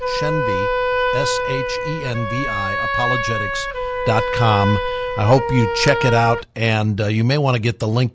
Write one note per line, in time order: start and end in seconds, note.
0.00 2.13 B4
2.13 3.74 C#5
3.74 5.34 B4
5.35 6.42 A#4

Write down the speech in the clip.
Shenvi, S H E N V I, apologetics com. I hope you check it out, and uh, you may want to get the link